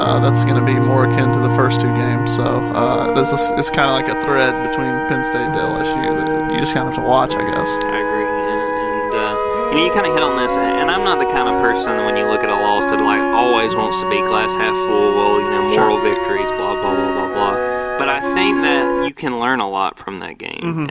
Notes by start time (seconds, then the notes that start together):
0.00 A#2 D4 F4 A#4
2.73 A#3 A#4 F5
3.63 D#4 G5
5.47 D#3
7.26 G#3 B4 G#5
9.09 G#4 D#5
9.56 A#3
9.99 B3 F#4
10.45 C#4 F5
10.92 D#4 A#4 F#5
11.39 C#4
11.81 B3 D#5 G#5
12.72 C#4 F4 C#5
13.64 F#3 F#4 A#5
15.45 F#4
15.93 F4
16.35 D#4 D#5
16.84 C#4
17.29 B3 G#5
18.17 C#4 F4 C#5
18.63 B4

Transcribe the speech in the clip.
Uh, that's going to be more akin to the first two games. So uh, this is it's kind of like a thread between Penn State to LSU that you just kind of have to watch, I guess. I agree, and and uh, you know you kind of hit on this, and I'm not the kind of person that when you look at a loss that like always wants to be glass half full. Well, you know, moral victories, blah blah blah blah blah. But I think that you can learn a lot from that game, Mm-hmm.